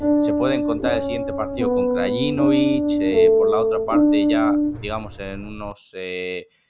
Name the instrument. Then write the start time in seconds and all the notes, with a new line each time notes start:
tuba
0.00 D4
0.82 C#4
1.58 B3
2.37 D4
3.11 A3
3.91 D4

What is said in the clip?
se puede encontrar el siguiente partido con Krajinovic, eh, por la otra parte ya, digamos, en unos eh,